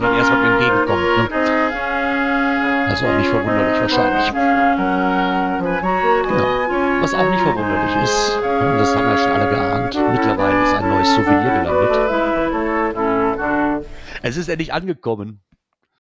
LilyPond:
<<
  \new Staff \with { instrumentName = "flute" } { \time 4/4 \tempo 4 = 139 ais'4. c''8 cis''4 dis''4 | f''2. dis''8 cis''8 | dis''4 fis''4 f''4 fis''4~ | fis''4 gis''8 ais''4 gis''4.~ |
gis''8 ais''4 gis''2 f''8~ | f''2. fis''4 | gis''4 a''4 fis''4 d''4 | e''4 cis''4 a'2 | }
  \new Staff \with { instrumentName = "oboe" } { \time 4/4 f'2 ais'4 gis'4~ | gis'1~ | gis'4 c''4 gis'4 ais'4~ | ais'4 b'8 cis''4 dis''4 cis''8~ |
cis''4. c''2 cis''8~ | cis''2. a'4 | d''4 a'2 b'4~ | b'4 a'4 e'4 fis'4 | }
  \new Staff \with { instrumentName = "clarinet" } { \time 4/4 cis'4. dis'8 f'4 dis'4 | cis'2. f'4 | dis'2 cis'2~ | cis'4. fis'2 f'8~ |
f'8 fis'8 f'8 dis'4 gis'4.~ | gis'2. fis'8 e'8 | d'4 e'8 cis'8 d'8 e'8 fis'4 | e'2 cis'4 d'4 | }
  \new Staff \with { instrumentName = "bassoon" } { \time 4/4 ais2. c'4 | cis'2 cis4 cis'4 | c'4 b8 gis8 cis'8 cis8 fis4~ | fis4 f8 fis8 ais8 b4 cis'8~ |
cis'8 fis4 gis2 cis'8~ | cis'2. d'8 cis'8 | b4 cis'4 d'8 cis'8 b8 a8 | gis8 e8 a4 a,4 d4 | }
>>